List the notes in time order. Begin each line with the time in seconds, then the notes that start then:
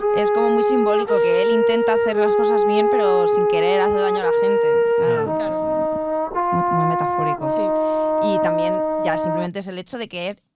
0.00 G#4
1.07 A#4
2.12 G#4
4.22 A#4
5.25 D#4
6.34 F4
7.38 D#4